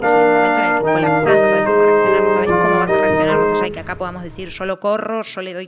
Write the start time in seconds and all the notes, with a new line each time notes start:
0.00 A#3 D4 A#4 F5
0.81 D#3 D#4 G5
1.01 D4 F5
1.24 G3 D#4 D#5
1.65 G#3 G#4 C5
2.04 G3
2.45 F3 F4 D5
2.86 G3 D#4 A#4 D#5
3.10 D#3
3.28 G#3 C5
3.50 G#4